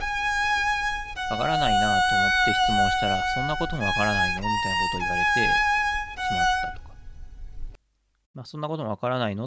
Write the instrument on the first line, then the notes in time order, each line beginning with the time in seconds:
violin
0.00 G#5
1.15 F#5
3.79 G#5
4.42 A#5
5.00 G#5
6.16 F#5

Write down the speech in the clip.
わからないなと思って質問したら、そんなこともわからないの？みたいなことを言われてしまったとか。まあ、そんなこともわからないの？